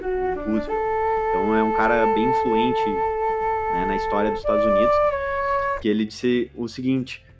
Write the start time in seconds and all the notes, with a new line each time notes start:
0.00 F#4
0.35 D4
0.68 A4
4.43 D5
5.11 C#5